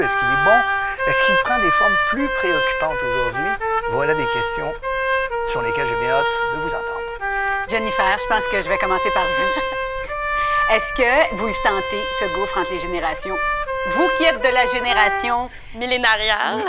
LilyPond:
\new Staff \with { instrumentName = "oboe" } { \time 4/4 \tempo 4 = 125 g'2 c''4 d''4~ | d''8 c''4. b'4 g'8 a'8 | ais'2 c''4 ais'4~ | ais'2. g'4 |
c''4 b'4 c''2~ | c''4 d''2 c''4~ | c''2.~ c''8 d''8~ | d''8 c''4. b'4 g'4 | }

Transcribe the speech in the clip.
Est-ce qu'il est bon? Est-ce qu'il prend des formes plus préoccupantes aujourd'hui? Voilà des questions sur lesquelles j'ai bien hâte de vous entendre. Jennifer, je pense que je vais commencer par vous. Est-ce que vous le sentez, ce gouffre entre les générations? Vous qui êtes de la génération, Millénariale.